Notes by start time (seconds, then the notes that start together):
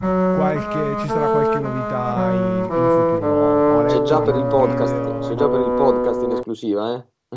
0.01 F#3
0.53 G#3
1.07 A3
1.62 G#3
2.14 F#3
2.68 E3
3.20 D3
4.28 C#3
5.35 B2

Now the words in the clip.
Qualche, ci sarà qualche novità in, in futuro. Ho c'è, già per il podcast, video... c'è già per il podcast in esclusiva, eh?